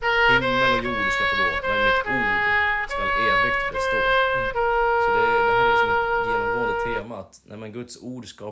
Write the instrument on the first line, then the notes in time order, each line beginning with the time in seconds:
oboe
0.02 A#4
0.40 C5
0.83 C#5
1.62 C5
2.04 G#4
2.89 C#5
3.73 C5
4.54 A#4